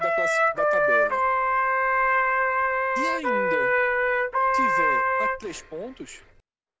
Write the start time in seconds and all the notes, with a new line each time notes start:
0.00 E5
0.56 D5
1.10 C5
3.23 B4
4.33 C5